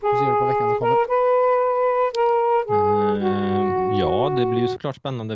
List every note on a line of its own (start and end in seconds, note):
0.02 0.80 G#4
0.80 1.06 A#4
1.07 2.12 B4
2.12 2.64 A#4
2.64 3.17 G#4
3.17 4.76 F#4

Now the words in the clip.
Hur ser du på veckan som kommer? Uh, ja, det blir ju såklart spännande.